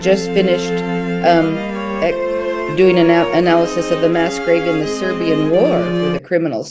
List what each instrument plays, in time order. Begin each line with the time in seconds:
0.00 cello F3, viola C4, violin A4 F5
1.37 cello G3, viola A#3, violin D#5
1.74 violin C#5
2.08 cello A3, viola F4, violin C5
2.75 cello A#3, violin A#4 C#5
3.43 cello C4, viola D#4, violin G#4 D#5
4.13 cello C#4, viola C#4, violin F5
4.81 cello G#3, viola C4, violin D#5
5.51 cello F3, viola F4, violin D5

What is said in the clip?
just finished um, doing an analysis of the mass grave in the Serbian war for the criminals.